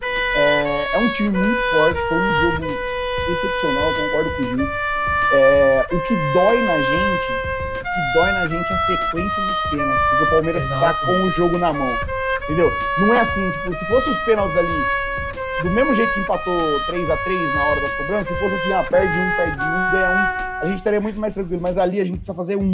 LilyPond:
\new Staff \with { instrumentName = "oboe" } { \time 4/4 \tempo 4 = 92 b'4 cis''4 b'4 ais'4 | b'2. d''4~ | d''4 c''2. | f''4 e''4 dis''4 d''4 |
dis''2 cis''8 c''8 cis''4~ | cis''4 dis''4 cis''4. c''8 | cis''4 dis''4 cis''2 | c''4 gis'4 fis'2 | }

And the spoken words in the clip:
é, é um time muito forte, foi um jogo excepcional, eu concordo com o Gil. É, o que dói na gente, o que dói na gente é a sequência dos pênaltis, porque o Palmeiras tá Exato. com o jogo na mão. Entendeu? Não é assim, tipo, se fosse os pênaltis ali, do mesmo jeito que empatou 3 a 3 na hora das cobranças, se fosse assim, ah, perde um, perde um, ganha um, a gente estaria muito mais tranquilo. Mas ali a gente precisa fazer um.